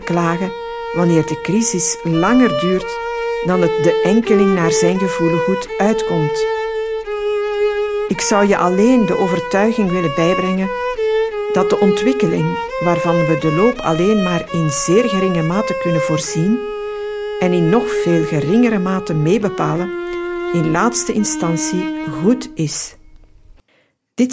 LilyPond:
\new Staff \with { instrumentName = "violin" } { \time 4/4 \tempo 4 = 85 ais'2. d''4 | ais'4 a'4 g'8 a'8 b'4 | a'2 gis'4. ais'8 | b'2 cis''4 b'8 a'8 |
gis'4. ais'8 c''4 cis''8 dis''8~ | dis''8 cis''4. c''4 gis'4~ | gis'2.~ gis'8 fis'8 | f'2 dis'2 | }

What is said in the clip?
klagen wanneer de crisis langer duurt dan het de enkeling naar zijn gevoelen goed uitkomt. Ik zou je alleen de overtuiging willen bijbrengen dat de ontwikkeling, waarvan we de loop alleen maar in zeer geringe mate kunnen voorzien en in nog veel geringere mate meebepalen, in laatste instantie goed is. Dit